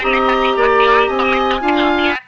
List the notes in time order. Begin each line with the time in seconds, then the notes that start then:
0.00 C4 G4 D#5 A#5
0.55 A#3 D5
1.07 C4 D#5 G#5
1.60 D4 F4 F5